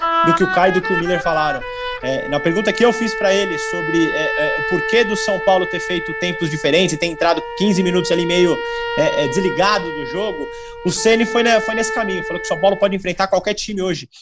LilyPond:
\new Staff \with { instrumentName = "oboe" } { \time 4/4 \tempo 4 = 148 e'4 fis'8 gis'8 a'8 g'8 fis'4 | b'4 a'2.~ | a'1~ | a'1~ |
a'2 ais'2~ | ais'1~ | ais'2. a'4~ | a'1 | }